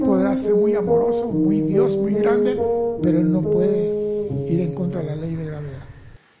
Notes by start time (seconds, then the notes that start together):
0.00 C4
0.42 G#3
0.86 A#3
1.30 D#3
1.72 G3
2.12 G#3
2.57 A#3
2.98 D#3
3.43 G#3
4.29 C#3